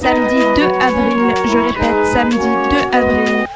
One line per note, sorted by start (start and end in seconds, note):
0.00 0.59 B3
0.00 0.29 D#4
0.00 1.12 B4
0.00 0.59 D#5
0.30 0.58 E4
0.58 1.76 F#3
0.58 0.87 F#4
0.58 1.75 C#5
0.88 1.18 C#4
1.12 1.45 F#4
1.12 1.71 A#4
1.45 1.74 E4
1.73 2.31 G#3
1.73 2.32 D#4
1.73 2.32 G#4
1.73 2.32 B4
2.31 2.90 A#3
2.31 2.91 C#4
2.31 3.46 F#4
2.31 2.90 C#5
2.91 3.46 B3
2.91 3.46 D#5